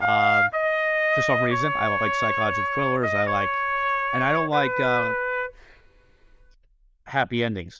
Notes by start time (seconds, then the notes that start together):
0.00 F5
0.52 D#5
1.50 C#5
3.02 D#5
3.26 C#5
4.52 B4